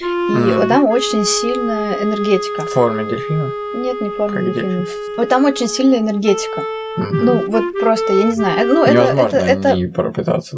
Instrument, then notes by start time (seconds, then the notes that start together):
clarinet
0.00 F4
0.44 F#4
0.86 G#4
6.22 A4
7.09 G4
7.50 F4
7.72 G4
7.92 A4
8.36 G4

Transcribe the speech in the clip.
И Мгм. там очень сильная энергетика. В форме дельфина? Нет, не форма Как дельфина. Вот там очень сильная энергетика. Ну, вот просто, я не знаю. э, Ну, это, Невозможно это, это, не пропитаться.